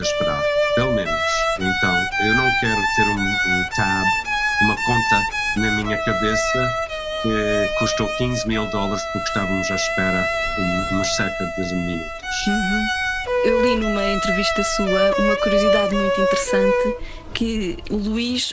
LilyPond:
\new Staff \with { instrumentName = "violin" } { \time 4/4 \tempo 4 = 113 d''2 e''4 fis''4 | g''4 a''4 fis''4 a''4 | gis''4 a''4 gis''8 fis''8 e''4~ | e''4 dis''2. |
e''1~ | e''2. fis''4~ | fis''4 b'4 e''2 | d''8 cis''8 d''4 cis''4 b'4 | }